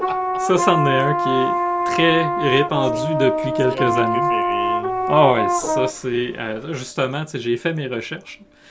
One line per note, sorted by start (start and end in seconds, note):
0.00 0.54 F#4
0.56 2.71 F4
2.71 3.77 D#4
3.77 4.82 F4
4.82 5.35 F#4
5.35 5.62 F4
5.65 5.92 D#4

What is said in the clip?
Ça, c'en est un qui est très répandu depuis quelques années. Ah ouais, ça c'est... Euh, justement, j'ai fait mes recherches.